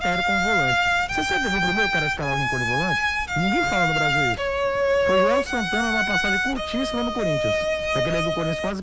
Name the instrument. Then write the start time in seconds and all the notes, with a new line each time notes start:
violin
0.00 F5
1.08 G5
2.22 G#5
3.27 F5
4.37 C#5
5.45 F#5
6.56 D#5